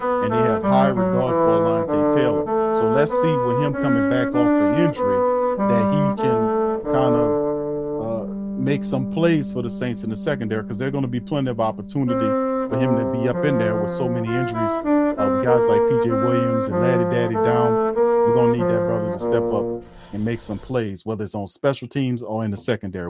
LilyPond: \new Staff \with { instrumentName = "bassoon" } { \time 4/4 \tempo 4 = 97 b8 a8 g8 fis8 e4 d4 | a4 b4 cis'4 d'4 | b4 g4 a4 d4~ | d4 g2.~ |
g2.~ g8 c'8~ | c'8 c4 f4. f'8 e'8 | d'8 c'8 ais4 c'4 f4 | a4 ais4 f4 ais,4 | }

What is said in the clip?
and they have high regard for Alontae Taylor. So let's see with him coming back off an injury that he can kind of uh, make some plays for the Saints in the secondary because there's going to be plenty of opportunity for him to be up in there with so many injuries uh, with guys like PJ Williams and Laddie Daddy down. We're going to need that brother to step up and make some plays, whether it's on special teams or in the secondary.